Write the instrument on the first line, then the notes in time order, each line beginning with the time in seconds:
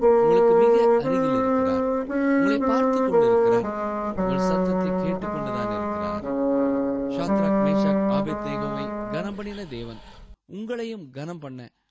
bassoon
0.00 A#3
1.02 C4
2.08 C#4
2.59 C4
3.10 A#3
3.61 G#3
4.16 F#3
5.20 G#3
6.21 C#3
7.26 G3
8.25 G#3